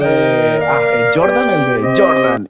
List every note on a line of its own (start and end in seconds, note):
0.00 0.57 D#3
0.00 1.19 A#4
0.00 0.59 D#5
0.00 0.59 G5
0.57 1.16 A#3
0.57 1.78 D5
0.57 1.19 F5
1.19 1.81 B3
1.19 2.37 G4
1.19 1.80 G5
1.80 2.37 C4
1.80 2.37 C5
1.80 2.37 D#5